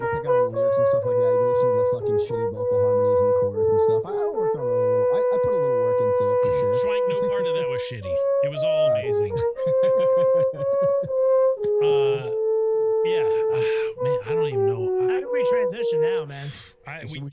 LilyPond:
\new Staff \with { instrumentName = "horn" } { \time 4/4 \tempo 4 = 118 ais'8 b'8 cis''4 b'2 | gis'8 ais'8 b'2 a'4 | gis'8 a'8 b'2.~ | b'2.~ b'8. cis''16~ |
cis''8. dis''4 gis'8 ais'8 c''4~ c''16~ | c''8. cis''4 c''4 gis'4~ gis'16 | a'2.~ a'8 b'8 | a'8 g'8 fis'4 b'4 ais'4 | }